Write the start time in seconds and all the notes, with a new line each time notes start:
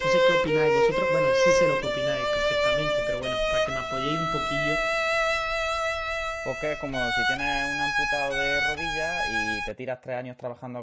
0.00 C5
0.47 A#4
0.91 C5
1.82 D5
3.22 D#5
3.68 E5
6.93 F#5
7.38 G#5
8.30 F#5
8.77 G#5